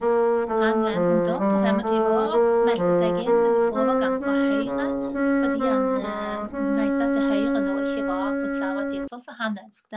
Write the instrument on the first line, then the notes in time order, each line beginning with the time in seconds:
bassoon
0.00 A#3
0.48 A3
0.93 F3
1.38 G3
1.82 A3
2.32 A#3
2.76 F3
3.25 A#3
3.74 C4
4.20 C#4
4.64 C#3
5.13 C#4
5.58 C4
6.01 G#3
6.52 C#4